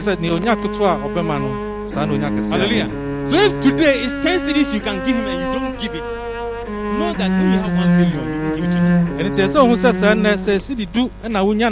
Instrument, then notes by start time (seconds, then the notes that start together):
cello
0.00 G#3
1.94 G#2
2.91 C#3
3.84 C#4
4.81 C4
5.74 A#3
6.66 G#3
7.16 F#3
7.64 F3
8.13 D#3
8.58 F3
9.09 C#3
9.55 F#3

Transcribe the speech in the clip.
sɛ nea onya ketewa a ɔbɛma no saa na onya kɛseɛ Hallelujah. So if today is 10 cedis you can give him and you don't give it, know that when you have 1 million, you won't give it to him. ɛno nti ɛsɛ ohu sɛ sɛ nnɛ sɛ sidi du ɛna wonya